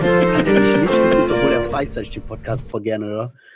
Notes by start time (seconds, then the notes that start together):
0.00 F3 F4 A4 C5
0.24 D#4
0.43 G3 D4 G4 A#4
0.86 A3 C4 F4 C5
1.28 A#3 D5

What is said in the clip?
hat der mich nicht gegrüßt, obwohl er weiß, dass ich den Podcast voll gerne höre.